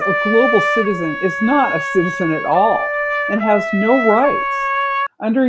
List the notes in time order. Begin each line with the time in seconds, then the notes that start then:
0.00 D5
0.84 C#5
2.54 D5
3.39 E5
4.23 C#5